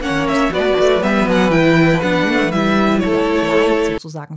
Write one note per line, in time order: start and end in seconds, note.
0.00 0.50 A#3
0.00 0.50 C#4
0.00 0.53 C#5
0.00 0.27 F#5
0.27 0.52 E5
0.50 0.76 B3
0.50 1.00 F#4
0.50 3.02 B4
0.50 1.02 D5
0.79 1.02 A3
1.02 1.27 G3
1.02 1.50 B3
1.02 1.27 E5
1.27 1.50 F#3
1.27 1.50 F#5
1.50 2.00 E3
1.50 2.00 E4
1.50 2.00 G5
2.01 2.27 B3
2.01 2.52 D4
2.01 2.51 F#5
2.28 2.52 A3
2.51 3.02 G3
2.51 3.98 E4
2.51 2.99 E5
2.99 3.98 A4
2.99 3.98 C#5
3.05 3.98 A3